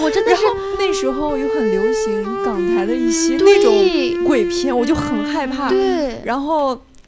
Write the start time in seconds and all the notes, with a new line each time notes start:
0.00 A4
0.34 G4
1.29 A4
2.24 G4
2.55 F4
2.86 E4
3.53 F4
4.77 D4
5.41 C4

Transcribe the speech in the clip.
我真的是那时候又很流行港台的一些那种鬼片，我就很害怕。对，然后